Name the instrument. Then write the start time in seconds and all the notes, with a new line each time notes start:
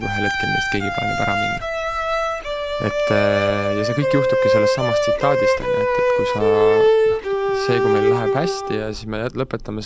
violin
0.00 G5
0.80 F5
1.60 E5
2.44 D5
4.00 C5
4.77 D5
5.20 C5
5.61 B4
6.40 A4
7.23 G4